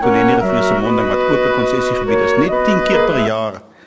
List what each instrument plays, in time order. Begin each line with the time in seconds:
0.00 bassoon A#3, clarinet C#4, oboe C#5, flute F#5
0.39 bassoon F#3, clarinet F#4, oboe A#4, flute E5
0.82 bassoon B3, oboe B4, flute D#5
2.05 bassoon A#3, oboe C#5, flute C#5
2.46 bassoon B3, oboe B4, flute D#5
2.89 bassoon A#3, clarinet G#4
3.09 bassoon G#3, flute E5